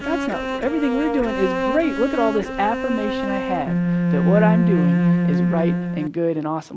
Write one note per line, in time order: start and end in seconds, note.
0.00 0.30 C#4
0.32 0.62 C4
0.63 1.24 A#3
1.24 1.80 C4
1.80 2.41 C#4
2.44 3.65 C4
3.65 6.07 F3